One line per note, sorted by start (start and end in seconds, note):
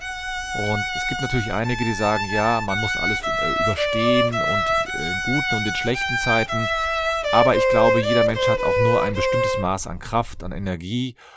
0.00 1.61 F#5
1.64 2.68 A5
2.68 3.21 F#5
3.22 3.75 E5
3.77 4.30 D5
4.32 4.86 E5
4.86 5.93 F#5
5.93 6.47 G5
6.47 7.23 E5
7.23 7.50 D5
7.52 8.02 C5
8.02 8.29 D5
8.34 8.57 C5
8.57 9.11 B4
9.14 9.68 C5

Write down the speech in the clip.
Und es gibt natürlich einige, die sagen, ja, man muss alles äh, überstehen und äh, in guten und in schlechten Zeiten. Aber ich glaube, jeder Mensch hat auch nur ein bestimmtes Maß an Kraft, an Energie